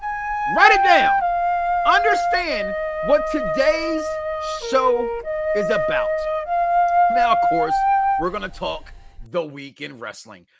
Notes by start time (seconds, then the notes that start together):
0.00 G#5
0.60 G5
1.21 F5
2.47 D#5
4.61 A#4
5.22 D#5
6.45 F5
7.65 G5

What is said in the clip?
Write it down. Understand what today's show is about. Now, of course, we're going to talk the week in wrestling.